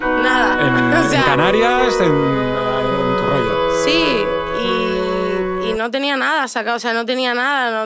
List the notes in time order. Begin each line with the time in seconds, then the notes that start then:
0.00 B2 D#4 F#4 B4
0.57 E4 C#5
1.14 B3 F#4 B4 D#5
1.75 A#3
2.27 G#3 G#4
2.89 F#3
3.45 E3 C#5
4.62 F#3 F#4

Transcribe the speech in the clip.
nada. En, O en Canarias, en, en tu rollo. Sí, y, y no tenía nada sacado, o sea, no tenía nada.